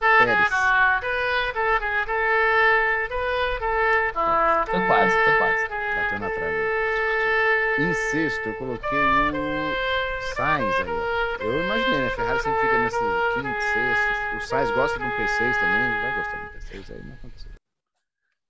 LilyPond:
\new Staff \with { instrumentName = "oboe" } { \time 4/4 \tempo 4 = 116 a'8 gis'8 fis'4 b'4 a'8 gis'8 | a'2 b'4 a'4 | e'4 a'2 gis'4 | a'1~ |
a'4 d''4 c''2 | d''8 c''8 ais'4 c''4. ais'8 | a'4 ais'4 gis'2 | ais'4 gis'2. | }